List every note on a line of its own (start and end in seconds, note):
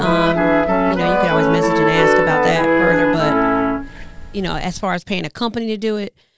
0.00 0.33 G#3
0.00 0.33 E4
0.00 0.36 B4
0.00 0.95 E5
0.33 0.67 E3
0.33 0.65 D4
0.33 0.67 G#4
0.66 0.98 F#3
0.66 0.96 C#4
0.66 0.95 A4
0.95 1.28 G#3
0.95 1.28 B3
0.95 1.58 B4
0.95 1.30 D5
1.28 1.91 A3
1.28 1.59 C#4
1.28 1.94 C#5
1.59 1.90 E4
1.59 2.53 A4
1.91 2.54 D3
1.91 2.26 F#4
1.91 3.18 B4
2.26 2.55 B3
2.53 3.15 E3
2.53 2.87 E4
2.53 3.16 G#4
2.87 3.19 D4
3.15 3.78 A2
3.15 3.83 C#4
3.15 3.81 E4
3.15 3.81 A4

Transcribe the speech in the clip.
Um, you know, you could always message and ask about that further, but you know, as far as paying a company to do it,